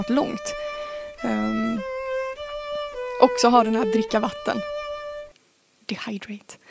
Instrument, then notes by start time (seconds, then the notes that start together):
violin
0.00 D5
1.18 E5
1.76 C5
2.36 D5
2.93 B4
3.53 A4
4.09 D5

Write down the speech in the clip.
något långt. Um, också ha den här dricka vatten. Dehydrate.